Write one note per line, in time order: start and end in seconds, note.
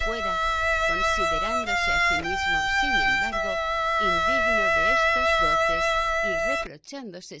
0.00 1.66 E5
1.66 2.21 F5
2.23 3.32 G5
3.32 6.65 E5